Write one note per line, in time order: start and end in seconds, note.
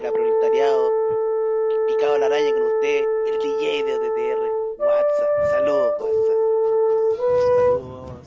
0.00 4.79 A4
4.79 5.99 D5
6.00 7.18 A4
7.18 7.78 B4